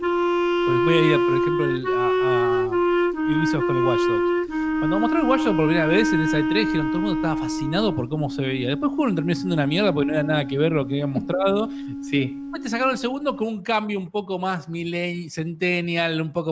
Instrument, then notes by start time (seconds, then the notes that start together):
clarinet
0.00 F4
1.82 F#4
2.69 F4
3.13 D#4
3.57 F4
4.47 D#4
8.05 C#4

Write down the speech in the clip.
Porque voy a ir, por ejemplo, a, a Ubisoft con el Watch Dogs. Cuando mostraron el Watch Dogs por primera vez en esa E3, dijeron todo el mundo estaba fascinado por cómo se veía. Después el juego terminó siendo una mierda porque no era nada que ver lo que habían mostrado. Sí. Después te sacaron el segundo con un cambio un poco más millennial, centennial, un poco